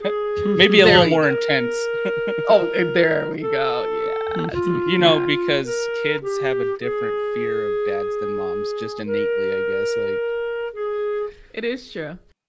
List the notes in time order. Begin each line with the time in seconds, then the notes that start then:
0.00 G#4
1.09 A#4
3.40 A4
4.52 F4
5.63 A#4
6.21 G4
6.79 G#4
9.05 A#4
10.73 G#4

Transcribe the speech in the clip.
Maybe a There little more go. intense. Oh, eh, there we go. Yeah, you know, Yeah. because kids have a different fear of dads than moms, just innately, I guess. Like, it is true.